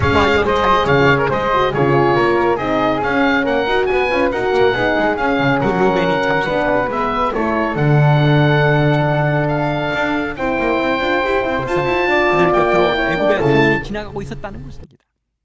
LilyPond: <<
  \new Staff \with { instrumentName = "oboe" } { \time 4/4 \tempo 4 = 139 f''4 dis''4 f''8. ais'16 dis''4 | cis''2 dis''4 f''4 | fis''4 gis''4 fis''2 | f''4 fis''2. |
e''4 cis''4 fis''2~ | fis''2 f''2 | g''2. a''4~ | a''4 g''2 a''4 | }
  \new Staff \with { instrumentName = "flute" } { \time 4/4 cis''4 c''4 cis''4 c''4 | gis'4 ais'4 gis'2 | ais'4 b'4 ais'4 gis'4~ | gis'4 ais'2 b'4~ |
b'4 a'2.~ | a'1 | c''1 | d''2 cis''8 d''8 a'4 | }
  \new Staff \with { instrumentName = "horn" } { \time 4/4 gis'2.~ gis'8 fis'8 | f'2 dis'4 cis'4~ | cis'8 fis'4 f'8 fis'4 dis'4 | cis'2. d'4 |
b4 e'4 d'2~ | d'1 | e'4. f'8 g'8 e'8 f'4~ | f'2 e'8 d'8 e'4 | }
  \new Staff \with { instrumentName = "double bass" } { \time 4/4 cis'4 gis4 cis4 gis4 | cis4 ais4 c'4 cis'4 | ais8 dis'8 b8 cis'8 dis'8 ais8 b8 gis8 | cis'8 cis8 fis2 b4 |
gis4 a4 d2~ | d2. d'4 | c'8 ais8 c'8 d'8 e'8 c'8 f'8 e'8 | d'8 c'8 ais2 cis4 | }
>>